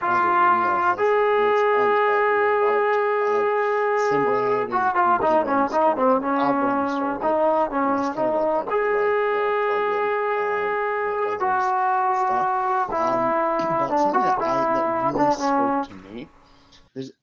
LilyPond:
\new Staff \with { instrumentName = "trombone" } { \time 4/4 \tempo 4 = 121 f'2 gis'2~ | gis'1~ | gis'4. fis'8 f'8 dis'8 cis'8 dis'8 | c'8 cis'2 dis'4 cis'8~ |
cis'8 dis'4 gis'2~ gis'8~ | gis'2. fis'4~ | fis'2 e'2 | d'8 fis'8 e'4. d'8 cis'4 | }